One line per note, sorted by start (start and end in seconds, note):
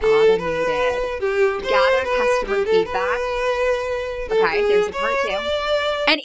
0.01 0.38 A4
0.38 1.20 B4
1.20 1.60 G4
1.63 2.03 C5
2.03 2.44 B4
2.47 2.65 G4
2.65 2.85 A4
2.85 4.28 B4
4.28 4.48 A4
4.51 4.92 G#4
4.92 5.29 C#5
5.29 6.11 D5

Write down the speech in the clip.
automated. Gather customer feedback. Okay, there's a part two. And